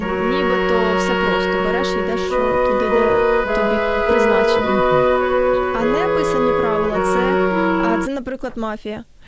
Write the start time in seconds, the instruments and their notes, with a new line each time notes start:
0.00 bassoon F#3, clarinet F#4, oboe A#4, flute C#5
2.28 bassoon B3, oboe B4, flute D#5
2.88 bassoon A#3
3.44 bassoon G#3, clarinet G#4, flute E5
4.06 bassoon A#3
4.59 bassoon B3, clarinet F#4, flute D#5
5.19 flute C#5
5.77 bassoon E3, clarinet G#4
6.91 bassoon F#3, clarinet F#4, oboe A#4
7.50 clarinet E4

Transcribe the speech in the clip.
нібито все просто береш і йдеш туди, де тобі призначено. Угу. А не писані правила це, це, наприклад, мафія.